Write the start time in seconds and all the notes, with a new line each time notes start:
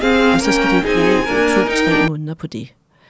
0.00 C4 G#4 F5
0.39 A#3 C#4 A#4 G5
0.83 C4 D#4 G#4 G#5
1.24 A#3 D4 A#4
1.66 D#4 G5
1.89 D4